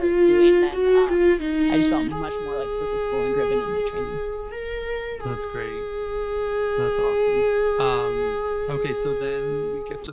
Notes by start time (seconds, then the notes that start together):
0.00 F4
0.72 F#4
1.08 F4
1.39 D#4
2.11 G#4
4.51 A#4
5.20 G#4